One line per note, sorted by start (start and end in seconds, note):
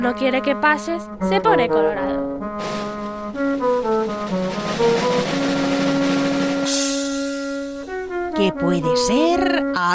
0.00 1.16 G#3
1.20 1.43 F#3
1.43 1.67 E3
1.67 1.91 D#3
1.93 2.39 C#3
2.39 3.33 G#3
3.33 3.57 C#4
3.59 3.82 B3
3.82 4.06 A3
4.06 4.29 G#3
4.29 4.52 F#3
4.52 4.76 G#3
4.77 4.99 A#3
4.99 5.23 B3
5.26 7.86 C#4
7.86 8.08 F#4
8.08 8.31 F4
8.31 8.54 D#4
8.54 8.78 C#4
8.81 9.29 B3
9.29 9.77 C#4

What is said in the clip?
no quiere que pases, se pone colorado. ¿Qué puede ser? A